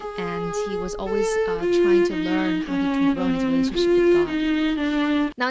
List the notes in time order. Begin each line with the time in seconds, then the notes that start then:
0.00 G#4
1.06 A4
1.60 F4
2.10 D#4
2.67 C#4
3.15 C4
3.74 F4
4.26 D#4
4.76 D4